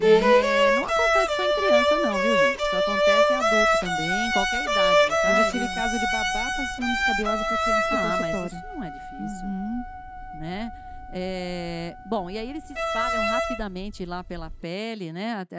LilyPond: \new Staff \with { instrumentName = "violin" } { \time 4/4 \tempo 4 = 141 a'8 b'8 cis''4 e''4 d''4~ | d''4 cis''4 d''2 | e''4 fis''2 d''4 | e''4 fis''2. |
g''4 e''2. | fis''1~ | fis''1~ | fis''2 e''2 | }